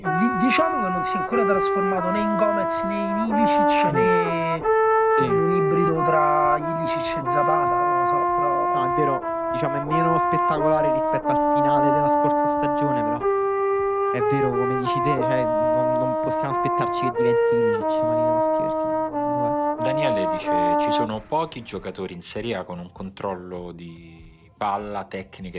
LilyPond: \new Staff \with { instrumentName = "trombone" } { \time 4/4 \tempo 4 = 91 fis'2 g'4 e'4~ | e'4 d'4 a'8 e'8 a'4 | g'4 f'4 e'4 f'4~ | f'2 e'4 f'4 |
dis'4 d'2. | g'4. gis'8 g'8 f'8 dis'4~ | dis'4 f'4 ais'4 dis'4~ | dis'4 d'4 dis'4 d'4 | }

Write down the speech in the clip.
Di- di- diciamo che non si è ancora trasformato né in Gomez né in Ilicic Mm. né, Sì. in un ibrido tra Ilicic e Zapata, non lo so, però... No, è vero, diciamo è meno spettacolare rispetto al finale della scorsa stagione, però è vero come dici te, cioè non, non possiamo aspettarci che diventi Ilicic Malinowski perché non, lo è. Daniele dice ci sono pochi giocatori in Serie A con un controllo di palla, tecnica